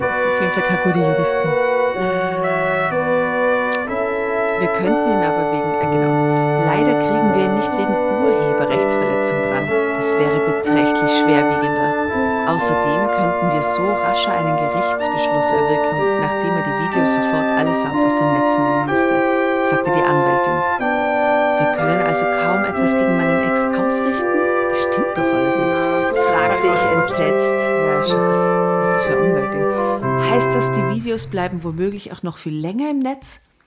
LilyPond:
<<
  \new Staff \with { instrumentName = "trumpet" } { \time 4/4 \tempo 4 = 62 d''4 fis''4. e''8 d''4 | e''4 fis''2.~ | fis''4 e''2 fis''4 | a''4. f''2 ais''8~ |
ais''4. a''8. ais''4~ ais''16 g''8~ | g''8 a''4 g''4 f''4 e''8~ | e''8 d''4. g''4 f''4 | e''4 d''2 c''4 | }
  \new Staff \with { instrumentName = "horn" } { \time 4/4 b'4 cis''8 b'8 cis''4 b'4 | a'1 | b'2 a'2~ | a'4 d''2.~ |
d''4. dis''4 d''4 c''8~ | c''4. d''2 c''8~ | c''4 b'4 c''4. b'8 | c''2~ c''8 b'8 g'4 | }
  \new Staff \with { instrumentName = "trombone" } { \time 4/4 fis'1 | e'4 d'2.~ | d'2 cis'4 d'4~ | d'8 e'8 f'2~ f'8 d'8~ |
d'8 g'2 f'4 g'8~ | g'8 f'4 d'4 g'4.~ | g'2. f'4 | g'4 a'4 g'8. f'16 e'4 | }
  \new Staff \with { instrumentName = "tuba" } { \time 4/4 b4 ais4 fis4 b4 | cis'4 d'4 d4 d'8 cis'8 | b8 a8 g4 a4 d'4~ | d'8 c'8 ais2. |
a8 g4 c'4 d'4 e'8~ | e'8 f'4 b2 c'8~ | c'4 f'4 e'4 a4 | g4 f4 g4 c4 | }
>>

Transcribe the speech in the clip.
ist auf jeden Fall keine gute Juristin. Wir könnten ihn aber wegen, äh, genau. Leider kriegen wir ihn nicht wegen Urheberrechtsverletzung dran. Das wäre beträchtlich schwerwiegender. Außerdem könnten wir so rascher einen Gerichtsbeschluss erwirken, nachdem er die Videos sofort allesamt aus dem Netz nehmen müsste, sagte die Anwältin. Wir können also kaum etwas gegen meinen Ex ausrichten? Das stimmt doch alles nicht. Na, fragte ich ich entsetzt. Ja, Schaß. Was ist das für Anwältin? Heißt das, die Videos bleiben womöglich auch noch viel länger im Netz?